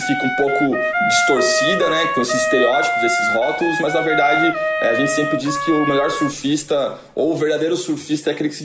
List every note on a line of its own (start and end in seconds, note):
0.00 0.45 F#5
0.47 0.69 F5
0.71 0.92 D#5
0.92 1.36 F5
1.36 1.79 D#5
1.79 2.25 C#5
2.28 2.72 D#5
2.72 3.40 F5
3.41 3.60 F#5
3.60 3.83 G#5
3.86 4.09 F#5
4.09 4.53 F5
4.53 5.43 D#5
5.45 6.35 C#5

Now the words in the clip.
fique um pouco distorcida, né, com esses estereótipos, esses rótulos, mas na verdade é, a gente sempre diz que o melhor surfista ou o verdadeiro surfista é aquele que se